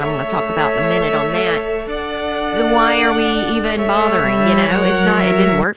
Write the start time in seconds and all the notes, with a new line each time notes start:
0.00 A3 A4 C#5 E5
1.86 D4 D5 F#5
3.75 A3 C#5 E5
4.23 G3
4.68 F#3 A#4 F#5
5.16 E5